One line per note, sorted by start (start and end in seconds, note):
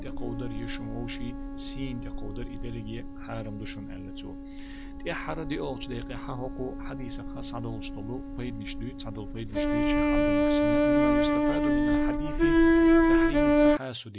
0.00 9.52 C#4
9.53 12.38 D4
12.38 13.32 E4
13.32 13.77 D4